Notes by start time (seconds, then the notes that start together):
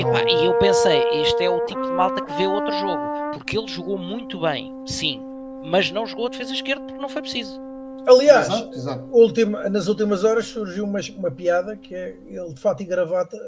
0.00 A#3
1.71 C4
2.26 D4
3.38 C4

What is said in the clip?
Epá, não... E eu pensei, este é o tipo de malta que vê outro jogo, porque ele jogou muito bem, sim, mas não jogou a defesa esquerda porque não foi preciso. Aliás, exato, exato. Última, nas últimas horas surgiu uma, uma piada que é ele de fato e gravata